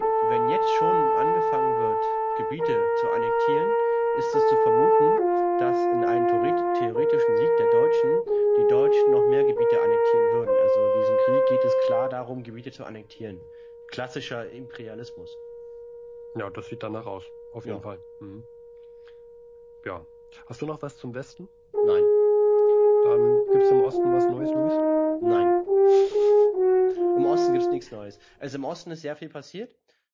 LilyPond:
\new Staff \with { instrumentName = "horn" } { \time 4/4 \tempo 4 = 69 a'2. ais'4~ | ais'4 a'4 f'2 | ais'4. gis'4. ais'4 | c''2 ais'2~ |
ais'1~ | ais'1~ | ais'4 gis'2 g'8 f'8 | dis'4 f'8 g'8 gis'8 fis'8 f'4 | }